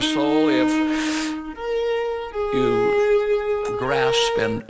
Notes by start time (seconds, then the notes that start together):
0.00 D#4
1.54 A#4
2.31 G#4
3.85 A#4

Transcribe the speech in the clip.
soul if you grasp and,